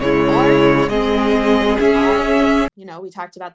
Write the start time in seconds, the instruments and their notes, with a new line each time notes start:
0.00 cello C#3, viola G#3, violin E4 C#5
0.87 cello G#3, viola C4, violin G#4 D#5
1.78 viola C#4, cello C#4, violin E5